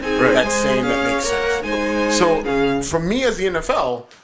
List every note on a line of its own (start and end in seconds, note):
0.00 0.41 C4
0.00 0.42 D#4
0.00 0.43 G#4
0.00 0.82 G#5
0.43 0.82 G#3
0.43 1.24 G#4
0.43 0.84 C5
0.82 1.23 C#4
0.82 1.64 C#5
0.82 1.22 F5
1.23 1.63 A#3
1.23 1.61 A#4
1.23 1.62 F#5
1.61 2.44 G#3
1.61 2.42 D#4
1.61 2.42 C5
1.61 2.43 G#5
2.42 2.88 C#3
2.42 2.84 C#4
2.42 2.83 G#4
2.42 2.85 F5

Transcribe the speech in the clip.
Right. That's saying that makes sense. So for me as the NFL,